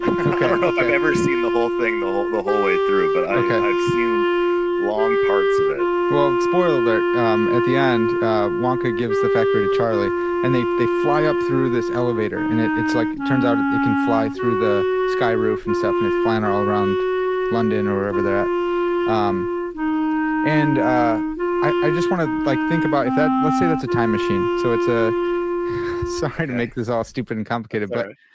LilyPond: \new Staff \with { instrumentName = "clarinet" } { \time 4/4 \tempo 4 = 73 f'2. g'4 | f'2 g'4 f'4~ | f'2. g'4 | f'2. dis'4 |
cis'4. fis'4. f'4 | fis'2 f'2 | dis'2 f'4 dis'4 | c'4 f'2. | }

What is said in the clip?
Okay, I don't know okay. if I've ever seen the whole thing the whole the whole way through, but I, okay. I've seen long parts of it. Well, spoiler alert! Um, at the end, uh, Wonka gives the factory to Charlie, and they they fly up through this elevator, and it, it's like it turns out it can fly through the sky roof and stuff, and it's flying all around London or wherever they're at. Um, and uh, I I just want to like think about if that let's say that's a time machine. So it's a sorry okay. to make this all stupid and complicated, but